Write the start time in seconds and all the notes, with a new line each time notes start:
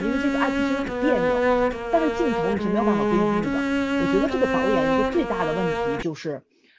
0.00 C#4
0.87 B3
1.71 A#3
2.58 G#3
3.43 C#4
4.29 C4
5.13 A#3